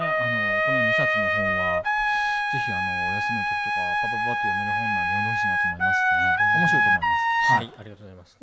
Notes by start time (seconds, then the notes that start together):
0.00 D#5
1.83 G#5
5.79 F#5
6.37 G#5
7.01 A#5